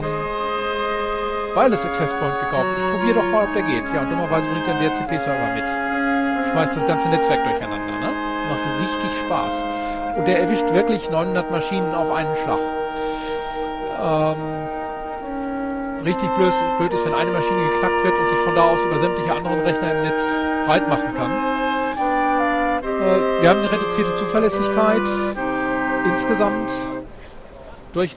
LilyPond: <<
  \new Staff \with { instrumentName = "flute" } { \time 4/4 \tempo 4 = 71 dis''2 f''8 fis''8 ais''4 | gis''4. fis''8 f''2 | g''4 gis''2 f''4~ | f''4 g''2.~ |
g''2. a''4 | ais''2. g''4~ | g''4 gis''4 g''8 f''8 dis''4 | d''2 c''2 | }
  \new Staff \with { instrumentName = "oboe" } { \time 4/4 c''2 cis''2~ | cis''4 c''4 gis'2 | ais'4 c''2. | ais'1~ |
ais'2. c''4 | d''2. ais'4~ | ais'4 c''4 d''4 c''4~ | c''4 b'4 g'2 | }
  \new Staff \with { instrumentName = "clarinet" } { \time 4/4 gis'2. fis'8 f'8 | dis'8 cis'8 dis'4 cis'2~ | cis'4 dis'2. | d'4 dis'2.~ |
dis'1 | f'2. dis'4~ | dis'2 d'4 g'4 | gis'4 g'8 f'8 dis'2 | }
  \new Staff \with { instrumentName = "bassoon" } { \time 4/4 gis2 cis4 fis4 | gis2 cis4 cis'8 c'8 | ais4 gis2. | ais4 dis2.~ |
dis4 dis'4 cis'4 c'4 | ais2. dis4 | dis'8 d'8 c'4 b4 c'4 | f4 g4 c2 | }
>>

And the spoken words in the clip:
ein Wireless Access Point gekauft. Ich probiere doch mal, ob der geht. Ja, und dummerweise bringt er einen DHCP-Server mit. Schmeißt das ganze Netzwerk durcheinander, ne? Macht richtig Spaß. Und der erwischt wirklich 900 Maschinen auf einen Schlag. Ähm, richtig blöd, blöd ist, wenn eine Maschine geknackt wird und sich von da aus über sämtliche anderen Rechner im Netz breit machen kann. Äh, wir haben eine reduzierte Zuverlässigkeit insgesamt durch